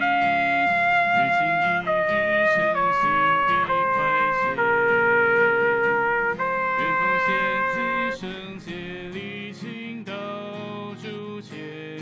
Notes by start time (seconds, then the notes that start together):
0.00 F5
1.86 D#5
2.74 C#5
3.68 C5
4.57 A#4
6.38 C5